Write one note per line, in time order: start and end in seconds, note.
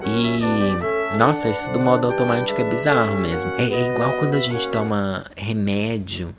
0.00 0.40 F#3
0.00 0.41 C#4
0.00 0.41 A#4
0.00 0.21 F#5
0.23 0.40 E5
0.40 0.79 B3
0.40 0.59 D4
0.40 0.60 F#4
0.40 0.80 D5
0.59 0.80 D4
0.59 0.80 G4
0.79 1.20 A3
0.79 1.22 C#4
0.79 1.42 A4
0.79 1.21 E5
1.21 2.86 D4
1.21 1.64 D4
1.21 2.03 F#5
1.42 1.62 B4
1.64 2.05 D3
1.64 2.05 C5
2.05 2.46 G3
2.05 2.87 B4
2.05 2.47 G5
2.46 2.87 G#3
2.46 3.29 E5
2.87 3.28 A3
2.87 3.67 C#4
2.87 3.07 A4
3.07 3.27 G4
3.27 3.67 A#3
3.27 4.92 F#4
3.27 3.71 F#5
3.67 4.49 B3
3.67 4.32 D#5
4.32 4.51 E5
4.51 4.92 A#3
4.51 4.92 C#4
4.51 4.71 F#5
4.72 4.80 E5
4.80 4.90 F#5